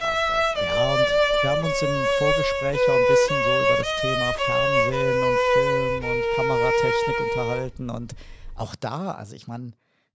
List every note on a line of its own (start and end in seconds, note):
0.00 0.55 E5
0.55 1.62 D5
1.62 2.71 C#5
2.73 3.27 B4
3.28 3.82 C#5
3.82 4.37 D#5
4.38 4.91 C#5
4.91 6.00 B4
6.01 7.65 A#4